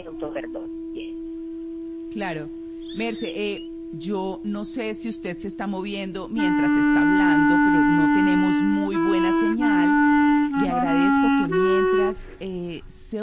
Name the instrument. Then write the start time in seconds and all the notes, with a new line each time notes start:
clarinet
0.00 E4
6.35 D4
8.90 E4
9.57 D4
10.49 C#4
10.67 B3
10.83 C#4
11.48 F#4